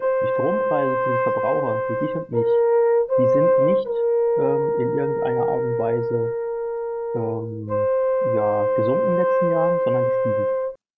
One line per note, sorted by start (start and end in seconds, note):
0.00 2.28 C5
2.32 3.08 A#4
3.08 3.85 C5
3.85 7.67 A#4
7.67 10.75 C5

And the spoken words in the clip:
Die Strompreise für die Verbraucher, wie dich und mich, die sind nicht ähm, in irgendeiner Art und Weise ähm, ja, gesunken in den letzten Jahren, sondern gestiegen.